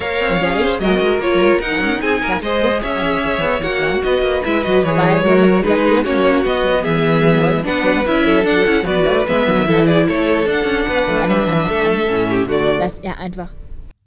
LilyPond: <<
  \new Staff \with { instrumentName = "violin" } { \time 4/4 \tempo 4 = 149 f''2 dis''4 cis''4 | fis''4 gis''4 dis''4 e''4~ | e''4 fis''4 dis''4 e''8 dis''8 | cis''2 b'4 cis''4 |
dis''4 e''2 fis''4 | e''4 fis''4 d''4 e''4~ | e''8 d''8 cis''4 fis''2 | e''2. d''4 | }
  \new Staff \with { instrumentName = "violin" } { \time 4/4 cis''4. c''8 ais'2~ | ais'4 gis'8 ais'8 c''4 cis''4~ | cis''2 b'2~ | b'4 ais'4 gis'4 fis'4~ |
fis'4 gis'2 b'4~ | b'8 a'4. b'2 | a'8 gis'8 a'2 b'4~ | b'4 a'4. g'8 fis'4 | }
  \new Staff \with { instrumentName = "viola" } { \time 4/4 ais'4 gis'4 fis'4 f'4 | dis'2 gis'2~ | gis'4 fis'2 e'8 fis'8 | gis'4 fis'4 dis'4 cis'4 |
b2. d'4 | e'4 d'8 e'8 fis'4 b4 | e'2 d'2~ | d'2 cis'4 a4 | }
  \new Staff \with { instrumentName = "cello" } { \time 4/4 ais8 c'8 cis'4 fis8 gis8 ais4 | dis'8 cis'8 c'8 ais8 gis4 cis'4~ | cis'8 b8 ais4 b8 ais8 gis8 fis8 | e4 fis4 gis4 ais4 |
b4 e2 b4 | cis'4 d'8 cis'8 b8 a8 gis8 fis8 | e4 a4 d'8 cis'8 b8 a8 | g8 e8 a4 a,4 d4 | }
>>